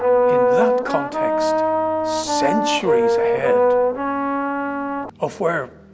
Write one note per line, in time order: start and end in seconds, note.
0.00 0.85 B3
0.86 1.13 C#4
1.13 2.26 D#4
2.26 2.82 D4
2.83 3.40 A#3
3.40 3.95 B3
3.95 5.08 C#4